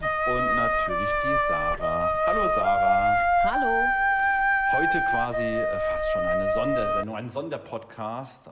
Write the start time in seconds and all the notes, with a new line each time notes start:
0.01 D#5
0.88 D5
1.79 D#5
2.63 F5
3.51 G5
5.29 D#5